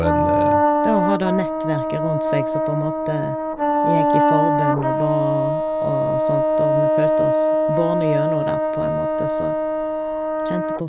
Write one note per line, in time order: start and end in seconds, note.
0.00 1.19 D4
1.19 3.57 D#4
3.57 4.77 D4
4.81 10.81 D#4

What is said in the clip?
en uh... Det å ha det nettverket rundt seg som på en måte gikk i forbønn og ba og sånt, og vi følte oss bårne gjennom det på en måte, så kjente på